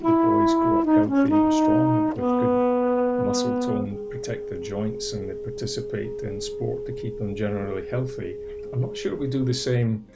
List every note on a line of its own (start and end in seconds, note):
0.00 0.84 E4
0.84 1.05 D#4
1.07 1.27 C#4
1.27 2.13 D#4
2.15 3.87 B3
3.87 9.83 G#4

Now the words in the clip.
the boys grow up healthy and strong with good muscle tone, protect their joints, and they participate in sport to keep them generally healthy. I'm not sure we do the same